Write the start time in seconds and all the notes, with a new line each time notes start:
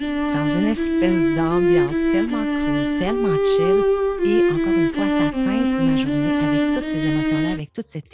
0.00 D4
0.76 E4
1.50 F4
1.90 E4
2.29 D4
3.05 G4
4.18 F4
4.54 E4
4.94 D4
5.32 C4
6.06 D4
6.81 D#4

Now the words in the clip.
dans une espèce d'ambiance tellement cool, tellement chill. Et encore une fois, ça teinte ma journée avec toutes ces émotions-là, avec toute cette